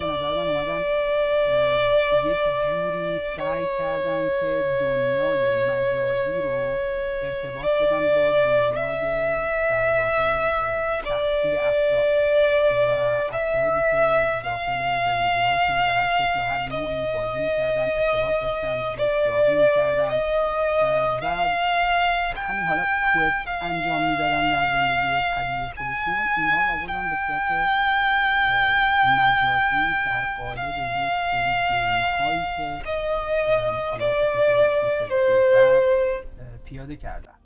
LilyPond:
\new Staff \with { instrumentName = "violin" } { \time 4/4 \tempo 4 = 53 d''2. cis''4~ | cis''2~ cis''8. d''4 e''16~ | e''4.~ e''16 d''2 e''16~ | e''8. f''2 dis''4~ dis''16~ |
dis''8. d''4 dis''4 f''4 g''16~ | g''8. f''2 gis''4 g''16~ | g''2. f''4~ | f''4 dis''4 d''4 c''4 | }